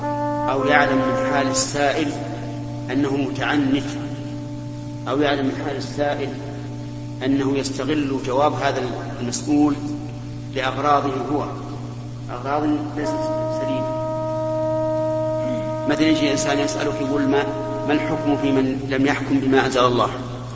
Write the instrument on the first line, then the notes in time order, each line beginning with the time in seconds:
trombone
0.00 D4
0.55 C4
1.67 D4
13.01 D#4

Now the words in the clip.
أو يعلم من حال السائل أنه متعنت أو يعلم من حال السائل أنه يستغل جواب هذا المسؤول لأغراضه هو. أغراض ليست سليمة. مثلا يجي إنسان يسألك يقول ما, ما الحكم في من لم يحكم بما أنزل الله؟